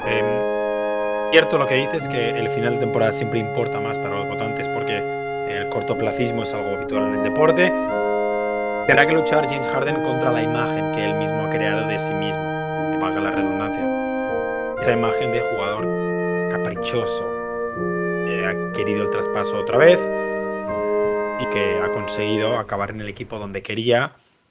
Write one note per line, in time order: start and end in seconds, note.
0.00 1.99 G#3
0.00 1.98 D#4
0.00 1.98 C5
0.00 1.97 G#5
1.98 5.93 C#3
1.98 6.90 C#4
1.98 7.89 G#4
1.98 6.90 F5
5.94 6.89 C#4
6.89 7.87 C4
6.89 8.87 D#4
6.89 7.88 D#5
7.88 8.86 G#3
7.88 8.86 C5
7.88 9.85 F5
8.86 9.86 A#3
8.86 9.85 D4
8.86 13.78 A#4
9.86 12.78 D#3
9.86 14.77 D#4
9.86 14.76 G5
12.78 13.27 D#4
13.32 13.77 D4
13.77 14.27 C4
13.77 15.73 C5
14.28 14.77 A#3
14.76 15.77 A3
14.76 19.68 F4
14.76 15.74 F5
15.73 16.75 F3
15.73 16.71 A4
15.73 16.74 D#5
16.75 17.74 A#3
16.75 17.73 A#4
16.75 19.70 D5
17.75 18.73 F3
17.75 18.71 G#4
18.71 19.69 G#3
18.71 20.67 A#4
19.68 20.67 G3
19.68 22.64 D#4
19.68 20.67 D#5
20.67 22.65 G#3
20.67 22.64 G#4
20.67 22.64 C5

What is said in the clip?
Eh, cierto lo que dices que el final de temporada siempre importa más para los votantes porque el cortoplacismo es algo habitual en el deporte. Tendrá que luchar James Harden contra la imagen que él mismo ha creado de sí mismo, valga la redundancia. Esa imagen de jugador caprichoso, que ha querido el traspaso otra vez y que ha conseguido acabar en el equipo donde quería.